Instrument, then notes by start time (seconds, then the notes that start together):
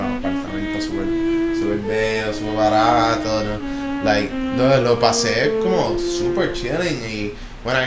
viola
0.00 B3
0.21 C#4
0.47 D#4
0.90 E4
1.83 A4
2.26 D#4
3.59 C#4
4.29 C4
4.75 A#3
5.39 A3
5.86 F3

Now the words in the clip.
los apartamentos súper súper bellos, súper baratos, ¿no? Like, lo, lo pasé como súper chilling y buena